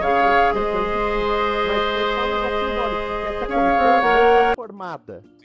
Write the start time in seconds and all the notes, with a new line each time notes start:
0.00 C#3 G#4 C#5 F5
0.53 G#3 C5 D#5
3.47 C#4 C#5 F5
3.77 C4
4.00 A#3 A#4 F#5